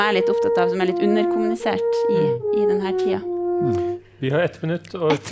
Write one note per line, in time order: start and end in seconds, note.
0.00 0.78 A#4
0.78 1.58 F4
1.60 2.40 A#4
2.40 2.80 G#4
2.80 3.20 F#4
3.20 4.00 F4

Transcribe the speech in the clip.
jeg er litt opptatt av, som er litt underkommunisert i, i denne tida. Vi har ett minutt og